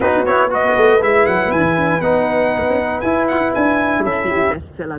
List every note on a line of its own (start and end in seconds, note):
0.00 0.72 B3
0.00 0.26 D#4
0.00 0.50 F#4
0.00 0.25 B4
0.25 0.49 E4
0.25 0.50 C#5
0.49 1.00 F#4
0.49 4.03 B4
0.49 1.02 D#5
0.77 1.01 A3
1.01 1.26 G#3
1.01 2.02 E4
1.01 1.26 E5
1.26 1.51 F#3
1.26 1.51 F#5
1.51 2.00 E3
1.51 2.01 G#5
2.00 3.01 B3
2.00 3.04 D#4
2.00 3.00 F#5
3.00 3.53 E4
3.00 4.54 E4
3.00 3.26 G#5
3.27 3.53 F#5
3.54 4.03 D4
3.54 4.04 G#5
4.03 4.54 C#4
4.03 4.28 A4
4.03 4.54 E5
4.29 4.54 G4